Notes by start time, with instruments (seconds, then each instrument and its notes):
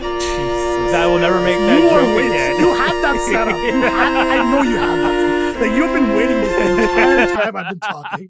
0.00 cello A#3, viola F4, violin D5 A#5
3.67 cello C4, viola E4, violin C5
4.61 cello D4, viola F4, violin A#4
5.54 viola C4, cello E4, violin C5
6.46 cello F4, viola F4, violin A5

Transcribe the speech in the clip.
Jesus, that will never make that you joke wait- again. You had that set up. You had. I know you had that. Set. Like you've been waiting this entire time I've been talking.